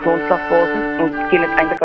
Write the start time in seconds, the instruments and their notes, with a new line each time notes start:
0.00 bassoon D3, clarinet D4, oboe A4, flute F#5
1.12 oboe G4, flute G5
1.35 clarinet E4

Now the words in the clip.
grondslagfases. Ons ken dit eintlik